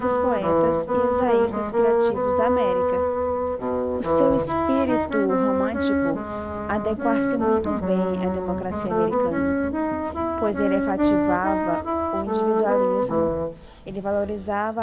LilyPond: \new Staff \with { instrumentName = "bassoon" } { \time 4/4 \tempo 4 = 142 b4 e4 b4 ais8 gis8 | ais4 b2.~ | b8 b,4 e4 e'4 dis'8 | cis'8 c'4 cis'4 gis4.~ |
gis8 cis'4 a8 gis8 fis4.~ | fis8 gis8 a8 b8 cis'4 dis'4 | e'4 cis'4 d'4 dis'4 | e'4 a4 b4 e4 | }